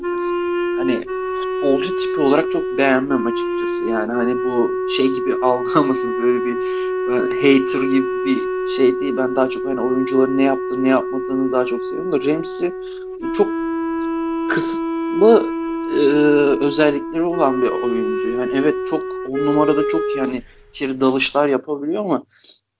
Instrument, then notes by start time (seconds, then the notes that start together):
clarinet
0.00 F4
1.04 F#4
3.06 F4
4.09 F#4
13.19 E4
17.29 F#4
19.31 G#4